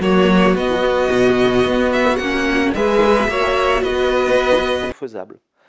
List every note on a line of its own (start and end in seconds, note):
0.00 0.54 F#3
0.00 0.57 A#3
0.00 2.74 F#4
0.00 0.56 C#5
0.54 1.09 B3
0.54 2.21 B3
0.54 1.92 D#5
1.11 1.65 B2
1.65 2.19 B3
1.92 2.16 E5
2.16 2.74 A#3
2.16 2.75 C#4
2.16 2.70 F#5
2.75 3.27 G#3
2.75 3.29 G#4
2.75 3.29 B4
2.75 3.83 E5
3.27 3.82 A#3
3.27 4.92 F#4
3.27 3.82 C#5
3.82 4.91 B3
3.82 4.91 B4
3.82 4.92 D#5